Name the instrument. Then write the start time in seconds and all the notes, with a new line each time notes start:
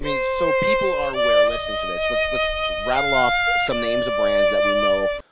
violin
0.03 C5
1.13 D5
1.48 D#5
2.95 F5
3.70 D5